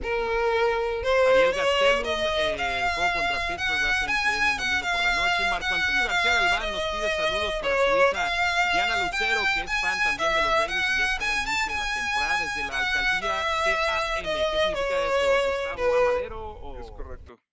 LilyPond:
\new Staff \with { instrumentName = "violin" } { \time 4/4 \tempo 4 = 118 ais'2 c''4 cis''4 | dis''4 f''2 fis''4 | gis''4 fis''8 f''4. fis''4 | f''4 dis''2 cis''4 |
f''2 g''4 gis''4 | e''4 fis''4 gis''8 a''8 gis''4~ | gis''4 fis''4 e''2 | dis''4 cis''2 b'4 | }